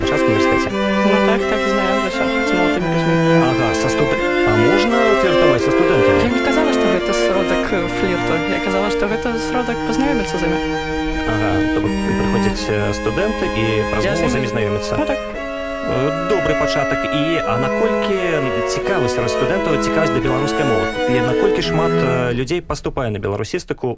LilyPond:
<<
  \new Staff \with { instrumentName = "violin" } { \time 4/4 \tempo 4 = 86 c''4 d''4 e''4 f''4 | g''2 f''4 e''8 d''8 | c''4 f''8 dis''8 d''8 dis''8 f''4~ | f''4 g''2.~ |
g''4 ais''4 gis''2~ | gis''4 dis''4 e''2~ | e''2. dis''4 | e''4 fis''2 e''4 | }
  \new Staff \with { instrumentName = "violin" } { \time 4/4 g'4 b'4 c''2 | b'4 c''4. b'8 c''4 | g'4 f'2 ais'4~ | ais'1~ |
ais'2 c''2~ | c''2 cis''2~ | cis''4 b'4 cis''4 b'4~ | b'4 cis''4 b'8 a'8 gis'4 | }
  \new Staff \with { instrumentName = "viola" } { \time 4/4 e'4 g'2 c'8 d'8 | e'2 f'4 g'8 f'8 | e'8 d'8 c'4 ais8 c'8 d'4~ | d'4 dis'2.~ |
dis'1~ | dis'4 gis'2.~ | gis'2 fis'2 | e'2 dis'4 b4 | }
  \new Staff \with { instrumentName = "cello" } { \time 4/4 c'4 g4 c'4 a4 | e4 a4 d'4 c'4 | ais4 a4 ais4 ais,4 | ais4 dis2. |
dis'4 g4 gis2~ | gis2 cis'2~ | cis'4 gis4 ais4 b8 a8 | gis4 a4 b4 e4 | }
>>